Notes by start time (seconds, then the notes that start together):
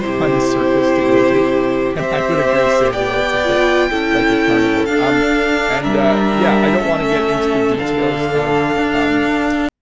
0.00 C3 E4 G4 C5
1.95 C4 G4 C5 E5
2.91 B3 D5 G5
3.44 F4
3.90 C#4 E4 A4
4.85 D4 F5
5.81 G3 A#4 E5
6.79 A3 C#4 A4
7.78 D3 D4 F5
8.76 D4